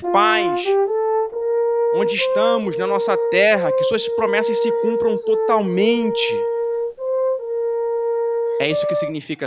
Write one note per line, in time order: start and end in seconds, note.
0.02 0.64 F4
0.64 0.86 G4
0.86 1.29 A4
1.32 2.17 A#4
2.17 2.61 C5
2.62 3.49 A#4
3.50 3.94 C5
3.94 5.23 A#4
5.23 5.63 A4
5.63 6.93 A#4
6.97 7.39 C5
7.39 8.69 A#4
8.69 9.12 D5